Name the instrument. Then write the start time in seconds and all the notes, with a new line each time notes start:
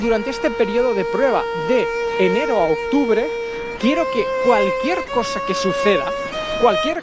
violin
0.00 A#4
3.80 C5
5.07 C#5
6.31 D#5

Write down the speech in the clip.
durante este periodo de prueba de enero a octubre, quiero que cualquier cosa que suceda, cualquier